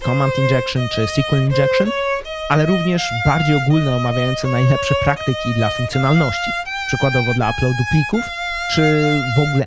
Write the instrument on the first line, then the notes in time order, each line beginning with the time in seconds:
violin
0.01 C5
0.75 D#5
1.50 C5
1.85 C#5
2.24 D#5
2.97 F5
3.70 D#5
4.43 C#5
5.16 D#5
5.92 F5
6.65 G5
7.41 G#5
8.13 F5